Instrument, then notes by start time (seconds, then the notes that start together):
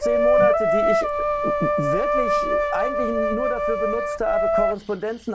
flute
0.00 D5
0.53 E5
1.02 D5
4.20 E5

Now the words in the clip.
zehn Monate, die ich wirklich eigentlich nur dafür benutzt habe, Korrespondenzen